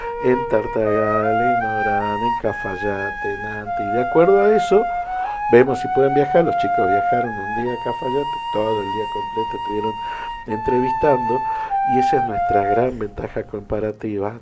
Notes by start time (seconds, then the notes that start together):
0.00 A#4
0.83 D#5
1.22 F5
1.60 G5
2.00 A#5
2.43 G#5
3.64 F5
5.05 F#5
5.24 G#5
5.64 F#5
6.44 F5
7.23 G#5
7.64 A#5
10.48 A5
11.68 G5
12.28 F5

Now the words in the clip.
en Tartagal, en Orán, en Cafayate, en Ante? Y de acuerdo a eso, vemos si pueden viajar. Los chicos viajaron un día a Cafayate, todo el día completo estuvieron entrevistando. Y esa es nuestra gran ventaja comparativa.